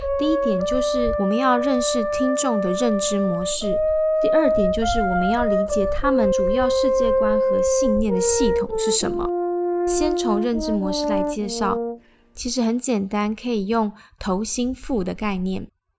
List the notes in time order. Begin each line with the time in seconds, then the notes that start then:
0.00 C#5
0.59 D5
3.61 D#5
4.81 F5
5.38 D#5
5.68 D5
6.02 C5
8.08 A#4
8.69 A4
9.01 F4
10.52 D#4
10.78 D4
11.39 A#3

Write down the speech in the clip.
第一点就是我们要认识听众的认知模式，第二点就是我们要理解他们主要世界观和信念的系统是什么。先从认知模式来介绍，其实很简单，可以用头心腹的概念。